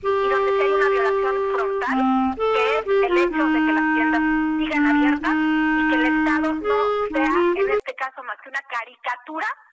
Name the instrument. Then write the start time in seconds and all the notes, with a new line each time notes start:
clarinet
0.02 G4
1.87 C4
2.36 A4
2.85 G4
3.08 F4
3.30 D#4
4.71 D4
5.20 D#4
6.61 G#4
7.10 D#4
7.31 F4
7.56 G4
7.68 G#4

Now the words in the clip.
y donde sí hay una violación frontal, que es el hecho de que las tiendas sigan abiertas y que el Estado no sea, en este caso, más que una caricatura